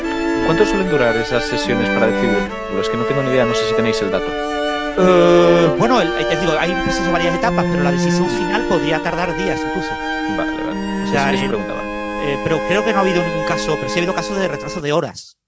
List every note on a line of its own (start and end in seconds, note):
0.00 0.83 C#4
0.00 0.81 E4
0.00 1.67 A4
0.00 0.85 A5
0.81 2.46 D4
0.81 1.64 D4
0.81 1.28 F#5
1.29 1.47 G5
1.47 1.67 A5
1.64 2.46 G3
1.64 2.49 B4
1.64 2.07 G5
2.07 2.48 F#5
2.47 4.11 A3
2.47 4.95 A4
2.47 4.11 C#5
2.47 4.14 E5
4.11 5.38 D4
4.11 4.93 D5
4.11 4.96 F#5
4.94 6.61 F4
4.94 5.76 A4
4.94 5.77 D5
5.38 5.78 C4
5.77 6.60 A#3
5.77 6.62 D5
5.77 7.41 G5
6.61 7.43 C4
6.61 7.42 E4
6.61 8.25 C5
7.41 8.24 F3
7.41 9.05 F4
7.41 9.05 A5
8.24 9.06 D4
8.24 11.54 A#4
9.05 14.80 D#4
9.05 10.70 D#4
9.05 10.70 G5
10.70 11.52 G3
10.70 11.52 A#5
11.53 14.81 G#3
11.53 14.81 C5
11.53 14.81 G#5